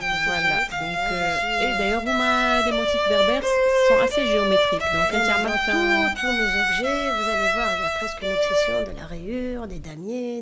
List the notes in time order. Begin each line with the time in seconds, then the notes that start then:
0.00 G5
0.70 F5
2.05 E5
2.71 D5
3.42 C5
4.11 D5
4.80 E5
5.11 F5
5.47 G5
6.15 F#5
6.83 E5
8.21 D5